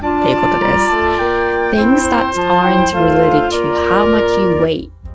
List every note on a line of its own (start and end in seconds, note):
0.00 0.58 D4
0.00 1.76 F4
0.00 1.76 D5
0.00 0.59 A5
0.60 0.89 G3
0.60 0.88 A#5
0.88 1.18 A3
0.88 1.17 A5
1.17 1.75 A#3
1.17 2.33 G5
1.75 2.34 C4
1.75 2.31 E4
1.75 3.51 C5
2.31 2.91 F3
2.31 2.61 F4
2.31 2.63 A5
2.62 2.91 E4
2.62 2.92 G5
2.91 3.49 A3
2.91 4.67 F4
2.91 3.51 F5
3.51 4.67 A#3
3.51 4.67 A#4
3.51 4.67 D5